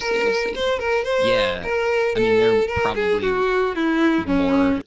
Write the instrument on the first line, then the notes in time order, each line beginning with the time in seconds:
violin
0.00 A#4
0.54 C5
0.79 A#4
1.04 C5
1.63 A#4
2.15 A4
2.67 A#4
2.95 G#4
3.21 F#4
3.75 E4
4.26 C#4